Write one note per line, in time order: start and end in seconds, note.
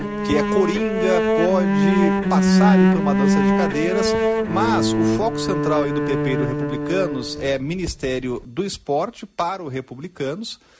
0.00 0.74 G#3
0.77 1.48 A3
1.48 2.22 G3
2.24 2.97 F#3
2.97 3.70 G3
3.71 4.45 A3
4.46 5.21 A2
5.21 7.43 D3